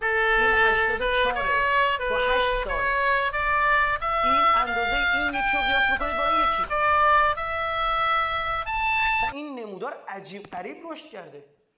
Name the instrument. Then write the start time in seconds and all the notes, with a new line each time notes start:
oboe
0.01 A4
0.99 B4
1.35 C#5
1.99 B4
2.68 C#5
3.32 D5
4.00 E5
4.65 F5
5.32 G5
5.99 E5
6.69 D5
7.36 E5
8.65 A5